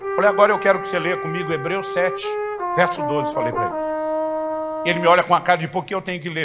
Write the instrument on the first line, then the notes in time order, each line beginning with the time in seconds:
trombone
0.00 G4
2.22 G#4
2.59 F4
2.96 D4
3.33 D#4
3.55 F4
3.70 D#4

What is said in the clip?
Falei, agora eu quero que você leia comigo Hebreus 7, verso 12, falei para ele. Ele me olha com a cara de por que eu tenho que ler?